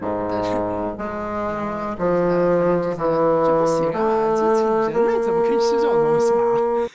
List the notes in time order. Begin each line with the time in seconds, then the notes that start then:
0.01 G#2
0.98 G#3
1.98 F3
2.97 E3
3.93 A3
4.92 A#3